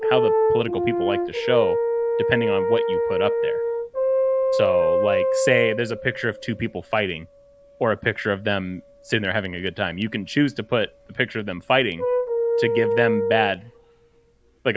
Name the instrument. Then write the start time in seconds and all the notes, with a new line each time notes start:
horn
0.00 A4
0.66 F4
1.33 A#4
3.93 C5
5.83 C#5
11.99 B4
12.26 A#4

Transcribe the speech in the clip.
how the political people like the show depending on what you put up there. So like say there's a picture of two people fighting or a picture of them sitting there having a good time. You can choose to put a picture of them fighting to give them bad like